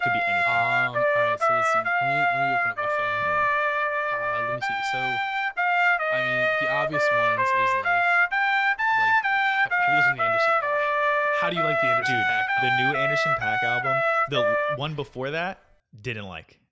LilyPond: \new Staff \with { instrumentName = "trumpet" } { \time 4/4 \tempo 4 = 130 f''2 d''4 e''4 | f''2 d''2~ | d''2 g''2 | f''4 dis''2 d''4 |
c''4 f''4 g''4 a''4 | g''4 f''4 e''4 d''4~ | d''4 e''4 fis''4 g''4 | e''4 fis''4 e''4 d''4 | }